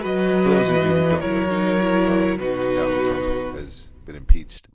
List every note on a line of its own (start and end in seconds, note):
0.00 0.63 F#3
0.00 1.18 F#4
0.00 1.19 B4
0.00 1.20 D#5
0.64 1.23 E3
1.20 2.39 F#3
1.20 1.49 E4
1.20 2.37 A#4
1.20 2.37 C#5
1.49 1.79 D#4
1.80 2.39 E4
2.38 3.57 B2
2.38 3.57 D#4
2.38 3.58 F#4
2.38 3.56 B4